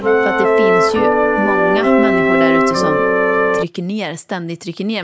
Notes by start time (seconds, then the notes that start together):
0.00 A3 C4 A4 F#5
0.44 E5
0.94 B3 D4 D5
1.38 G4
1.82 C4 E5
2.73 F#3 A4 D5